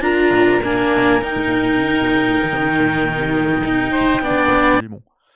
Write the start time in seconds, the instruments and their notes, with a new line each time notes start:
0.00 cello D4, viola F4, oboe A#4, clarinet A#5
0.63 cello A#3, viola D4, clarinet G#5
1.21 viola D#4, cello D#4, clarinet G5
2.43 cello D#3
3.64 cello D#4
3.91 oboe C5
4.21 cello B3, viola D4, oboe D5